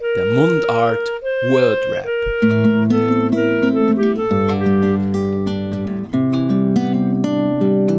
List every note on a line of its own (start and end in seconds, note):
0.00 1.22 A#4
1.22 2.04 C5
2.04 2.87 A#4
2.90 3.31 A4
3.34 3.73 A#4
3.73 3.94 A4
3.96 4.15 G4
4.15 4.57 A4
4.57 4.99 G4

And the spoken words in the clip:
Der Mundart Word Rap.